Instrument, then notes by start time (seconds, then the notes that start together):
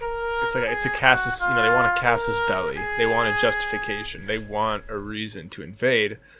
oboe
0.00 A#4
0.66 G#4
1.02 F#4
1.39 F4
2.03 A#4
2.75 G#4